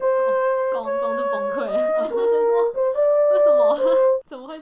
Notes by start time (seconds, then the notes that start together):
0.00 C5
0.84 C#5
1.67 D#5
2.11 A#4
2.74 C5
2.94 D5
3.78 C5